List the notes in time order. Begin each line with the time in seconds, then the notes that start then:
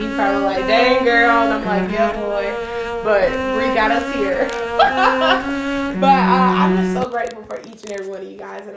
0.00 C#4
0.56 C4
1.07 C#4
1.63 F#3
1.89 G#3
2.14 A#3
3.26 C4
3.79 C#4
4.32 A#3
4.88 C4
5.40 C#4
5.93 F#3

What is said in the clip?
he probably like, "Dang girl," and I'm like, "Yeah, boy," but Bree got us here. but uh, I'm just so grateful for each and every one of you guys, and